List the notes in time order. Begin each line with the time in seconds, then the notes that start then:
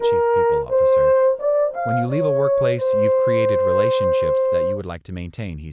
0.00 A#4
0.69 C5
1.39 D5
1.74 F5
2.09 C#5
2.77 C5